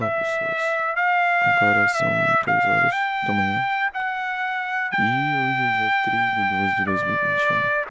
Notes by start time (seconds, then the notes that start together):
0.00 E5
0.95 F5
1.93 E5
2.46 F5
2.92 G5
3.93 F#5
4.91 G5
6.86 D5